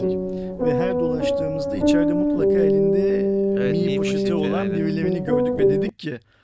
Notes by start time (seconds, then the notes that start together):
0.00 F#3
0.59 B3
1.18 C#4
1.80 D4
2.38 G3
5.01 F#3
5.27 B3
5.58 G3